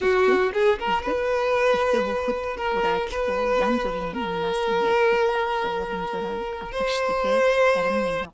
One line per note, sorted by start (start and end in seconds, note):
0.00 0.52 F#4
0.53 0.79 G#4
0.79 1.02 A#4
1.02 2.57 B4
2.57 3.08 A#4
3.11 4.13 B4
4.13 6.71 A#4
6.71 8.25 C5